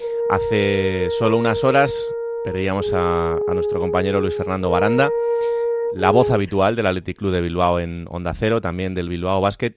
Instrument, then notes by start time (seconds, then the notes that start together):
horn
0.00 A#4
2.76 G#4
4.60 A#4
5.97 G#4